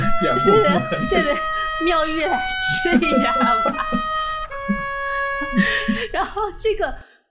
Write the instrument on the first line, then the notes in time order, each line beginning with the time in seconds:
oboe
0.00 E5
0.76 D#5
2.23 F#5
3.01 E5
3.72 D#5
4.50 C#5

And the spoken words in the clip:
对对，这得妙玉来吃一下吧。然后这个